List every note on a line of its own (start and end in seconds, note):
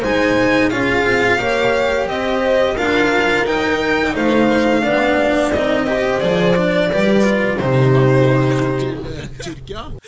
0.00 0.71 G#3
0.00 0.71 D#4
0.00 0.69 C5
0.00 0.69 G#5
0.69 1.03 C#4
0.69 1.38 F4
0.69 1.39 G#4
0.69 2.07 F5
1.03 1.37 C4
1.38 2.07 A#3
1.38 2.76 G4
1.38 2.08 C#5
2.07 2.76 C4
2.07 2.75 C5
2.07 2.77 D#5
2.75 3.45 D4
2.75 3.46 F4
2.75 4.13 A#4
2.75 3.46 F5
3.45 4.14 D#4
3.45 4.82 D#4
3.45 4.15 G5
4.14 4.84 A3
4.14 4.82 C5
4.14 5.52 F5
4.82 5.53 B3
4.82 5.51 D4
4.82 5.86 D5
5.52 6.22 C4
5.52 5.86 D#4
5.52 6.20 D#5
5.86 6.20 G4
5.86 6.91 C5
6.20 6.91 F3
6.20 6.55 G#4
6.20 7.57 D5
6.56 6.91 D4
6.91 7.59 G3
6.91 7.23 G4
6.91 7.59 B4
7.23 7.57 F4
7.57 8.97 C3
7.57 8.99 D#4
7.57 8.97 G4
7.57 8.95 C5